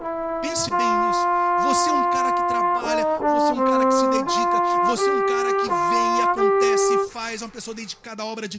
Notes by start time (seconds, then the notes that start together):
0.00 E4
0.71 F4
2.85 D#4
3.21 D4
3.55 C4
4.25 F4
4.97 G4
5.69 F4
6.37 G4